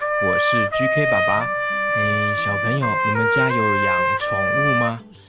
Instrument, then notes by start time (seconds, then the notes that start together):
trumpet
0.00 D5
0.71 D#5
1.40 D5
2.81 C5
3.14 A#4
3.49 C5
4.20 D5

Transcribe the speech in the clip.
我是 GK 爸爸。嘿，小朋友，你们家有养宠物吗？